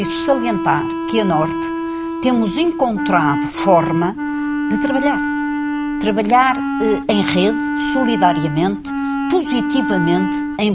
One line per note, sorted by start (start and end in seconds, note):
0.00 2.91 E4
2.92 3.51 D4
3.53 4.12 E4
4.13 6.45 D4
6.45 7.04 C#4
7.05 8.82 D4
8.82 9.40 C#4
9.41 10.58 D4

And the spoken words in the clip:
isso salientar que a Norte temos encontrado forma de trabalhar. Trabalhar eh, em rede, solidariamente, positivamente, em